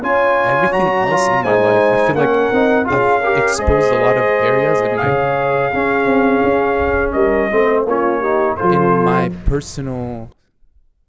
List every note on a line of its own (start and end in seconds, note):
0.00 0.72 C#4
0.00 0.71 F4
0.00 1.43 C#5
0.00 0.72 G#5
0.71 1.43 F#3
0.71 1.07 F#4
0.71 1.43 A#5
1.10 1.44 F4
1.43 2.13 G#3
1.43 2.16 D#4
1.43 2.14 C5
1.43 2.14 G#5
2.13 2.49 A#3
2.13 2.53 C#4
2.13 2.86 A#4
2.13 2.86 F#5
2.51 2.87 C4
2.51 2.84 D#4
2.84 3.58 C#4
2.84 3.20 F4
2.84 3.20 G#4
2.84 3.58 F5
3.20 3.57 G4
3.20 3.55 A#4
3.57 5.00 G#3
3.57 5.71 G#4
3.57 5.02 C5
3.57 4.97 D#5
4.97 5.73 C#3
4.97 7.11 F5
5.03 5.70 C#5
5.70 6.05 C#4
5.70 7.51 C#4
5.70 7.13 G#4
6.05 6.41 C4
6.43 7.14 C#4
7.11 7.50 G3
7.11 7.49 A#4
7.11 7.83 D#5
7.51 7.85 A3
7.51 7.86 C4
7.51 7.87 C5
7.85 8.56 A#3
7.85 8.22 C#4
7.85 8.19 F4
7.85 8.56 C#5
8.19 8.58 D#4
8.19 8.55 G4
8.56 9.33 F3
8.56 9.29 F4
8.56 9.28 A4
8.56 9.28 C5